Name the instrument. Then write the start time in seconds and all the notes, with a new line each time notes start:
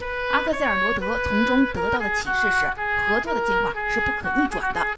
oboe
0.00 B4
0.51 C#5
1.00 B4
1.76 A#4
1.99 G#4
2.25 F#4
2.77 G#4
3.26 A#4
3.74 G#4
4.23 F#4
4.50 G#4
4.61 F#4
4.74 G#4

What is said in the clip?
阿克塞尔罗德从中得到的启示是，合作的进化是不可逆转的。